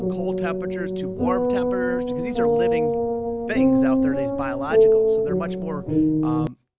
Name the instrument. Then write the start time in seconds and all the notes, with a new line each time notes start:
tuba
0.00 F#3
1.19 B3
2.35 A#3
3.54 C4
4.10 C#4
4.70 A3
5.28 F#3
5.87 D#3